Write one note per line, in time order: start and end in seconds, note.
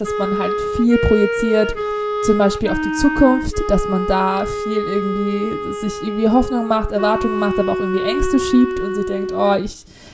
0.03 0.87 G#4
0.87 1.74 A#4
1.74 2.61 G#4
2.62 3.49 D#4
3.49 6.95 G#4
6.95 9.56 F#4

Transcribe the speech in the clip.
dass man halt viel projiziert, zum Beispiel auf die Zukunft, dass man da viel irgendwie sich irgendwie Hoffnung macht, Erwartungen macht, aber auch irgendwie Ängste schiebt und sich denkt, oh, ich